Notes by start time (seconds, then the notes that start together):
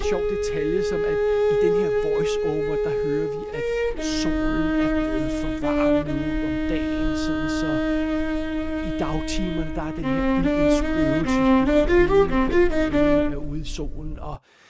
0.00 G#4
3.52 A#4
3.97 D#4
5.61 D4
6.06 D#4
10.02 C4
10.43 D4
10.82 D#4
11.25 C4
11.66 D4
11.87 F4
12.07 G4
12.29 C4
12.51 F4
12.70 D#4
12.92 D4